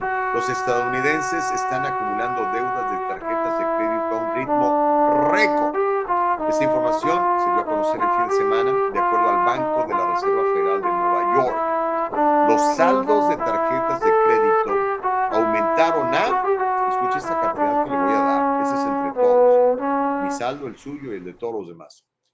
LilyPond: \new Staff \with { instrumentName = "trombone" } { \time 4/4 \tempo 4 = 94 fis'1~ | fis'4 e'2 d'4~ | d'4 g'8 f'8 dis'4 f'4 | dis'8 f'8 g'4 f'4 dis'8 f'8 |
g'4 f'4 e'4 d'4 | c'8 d'8 e'4 a'4 g'8 fis'8 | e'4. fis'16 g'16 fis'4 e'8 d'8 | cis'2 b4 cis'4 | }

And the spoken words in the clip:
los estadounidenses están acumulando deudas de tarjetas de crédito a un ritmo récord. Esta información se dio a conocer el fin de semana de acuerdo al Banco de la Reserva Federal de Nueva York. Los saldos de tarjetas de crédito aumentaron a, escuche esta cantidad que le voy a dar, ese es entre todos, mi saldo, el suyo y el de todos los demás,